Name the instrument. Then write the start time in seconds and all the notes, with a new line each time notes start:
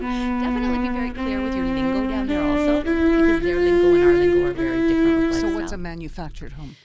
viola
0.00 B3
1.16 C4
2.27 D4
2.85 E4
3.41 F4
4.56 E4